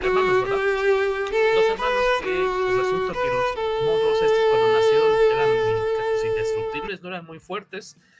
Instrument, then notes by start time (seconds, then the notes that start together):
violin
0.02 F#4
0.45 G4
1.31 A4
1.78 B4
2.24 F#4
3.13 B4
3.55 A4